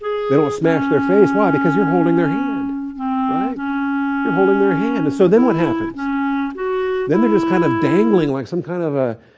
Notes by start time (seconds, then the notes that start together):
0.00 G#4
0.59 C#4
2.95 C4
3.54 C#4
5.32 E4
5.93 C#4
6.54 F#4
7.09 E4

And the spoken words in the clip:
they don't smash their face. Why? Because you're holding their hand, right? You're holding their hand. And so then what happens? Then they're just kind of dangling like some kind of a,